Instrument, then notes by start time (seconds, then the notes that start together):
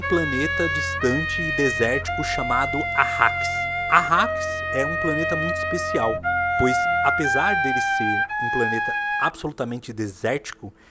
trumpet
0.01 C#5
0.99 D#5
2.05 F5
4.14 D#5
6.23 F5
7.23 G5
8.28 G#5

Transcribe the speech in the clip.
planeta distante e desértico chamado Arrax. Arrax é um planeta muito especial, pois apesar dele ser um planeta absolutamente desértico